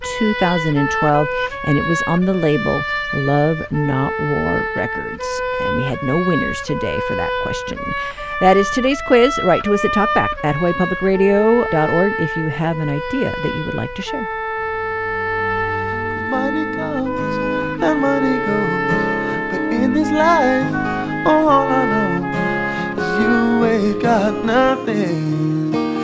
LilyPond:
\new Staff \with { instrumentName = "oboe" } { \time 4/4 \tempo 4 = 81 b'4 a'8 b'8 cis''4 d''4~ | d''4 a'2 b'4 | cis''4 b'4. cis''8 d''4 | e''4 d''4 cis''4 a'4~ |
a'4 b'2 a'4~ | a'2. b'4 | a'2. gis'4 | fis'8 gis'8 a'4 gis'4 fis'4 | }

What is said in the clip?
2012 and it was on the label Love Not War Records. And we had no winners today for that question. That is today's quiz. Write to us at talkback at hawaiipublicradio.org if you have an idea that you would like to share. Money comes and money goes, but in this life, all I know is you ain't got nothing